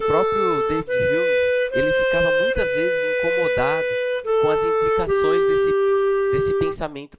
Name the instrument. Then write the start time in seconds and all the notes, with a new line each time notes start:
clarinet
0.00 A4
0.87 B4
1.71 C5
2.55 B4
4.24 A4
5.06 G4